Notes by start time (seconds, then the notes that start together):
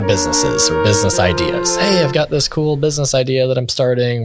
0.00 A#3 D4 A#4 C#5
0.57 D#4
1.10 F3 F4 C5
1.62 A4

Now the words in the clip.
businesses or business ideas. Hey i've got this cool business idea that i'm starting.